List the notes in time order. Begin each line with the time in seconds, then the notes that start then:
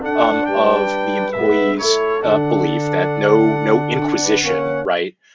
0.00 D4 A4 F#5
0.46 G3 B4 G5
1.32 G#3 B3 E5
1.77 A3 E4 A4 C#5
2.22 D3 D4 F#5
3.98 D4
4.22 B4
4.41 A#3 C#4 C#5